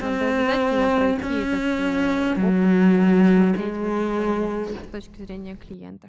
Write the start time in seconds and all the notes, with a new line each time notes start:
0.00 C4
1.22 C#4
2.36 F#3
3.56 G#3